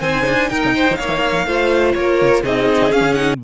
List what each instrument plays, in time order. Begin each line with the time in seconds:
0.00 cello C4, viola D#4, violin C5 G#5
0.26 cello D4
0.49 cello D#4, violin A#4 G5
0.75 violin C5
0.95 cello A#3, violin C#5 F5
1.46 cello A3, viola F4, violin C5
1.93 cello A#3, violin A#4 C#5
2.42 cello C4, viola D#4, violin G#4 D#5
2.91 cello C#4, viola C#4, violin F5
3.13 viola D#4, violin F#5